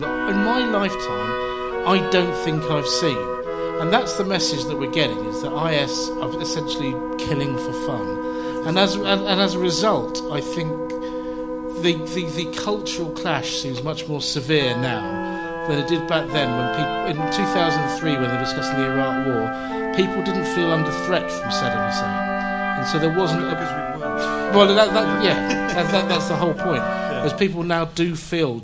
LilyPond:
<<
  \new Staff \with { instrumentName = "flute" } { \time 4/4 \tempo 4 = 70 b'4 dis''4 fis''4 dis''4 | e''4 fis''2.~ | fis''1~ | fis''1~ |
fis''4 gis''2 f''4 | g''4 e''2. | d''2. e''4 | d''8 c''8 b'4 c''4 d''4 | }
  \new Staff \with { instrumentName = "oboe" } { \time 4/4 fis'4 b'4 cis''4 b'4~ | b'1~ | b'1~ | b'1~ |
b'2. c''4 | d''4 g'2 a'4~ | a'4 g'2. | fis'4 g'2 fis'4 | }
  \new Staff \with { instrumentName = "clarinet" } { \time 4/4 dis'4 fis'2. | gis'4 dis'2.~ | dis'1~ | dis'1~ |
dis'4 e'2. | d'4 c'2.~ | c'4 b2 c'8 b8 | a4 d'4 g4 a4 | }
  \new Staff \with { instrumentName = "bassoon" } { \time 4/4 b,4 b4 ais4 b4 | e4 b2.~ | b1~ | b1~ |
b4 e8 fis8 e4 a4 | b4 c'2 a4 | f4 g2 c4 | d4 g4 e4 fis4 | }
>>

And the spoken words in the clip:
that, in my lifetime, I don't think I've seen. And that's the message that we're getting: is that IS are essentially killing for fun and as, and, and as a result, I think the, the, the cultural clash seems much more severe now than it did back then when people, in 2003, when they were discussing the Iraq War, people didn't feel under threat from Saddam Hussein. And so there wasn't. because we weren't. Well, that, that, yeah, yeah that, that, that's the whole point. Yeah. As people now do feel